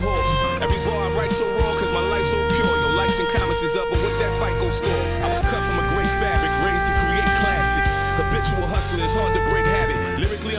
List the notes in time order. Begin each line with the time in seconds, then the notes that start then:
0.00 C5
0.60 A#4
5.41 G4
8.99 A4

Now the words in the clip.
horse. Every bar I write so raw, cause my life's so pure. Your likes and comments is up, but what's that FICO score? I was cut from a great fabric, raised to create classics. Habitual hustler, it's hard to break habit. Lyrically,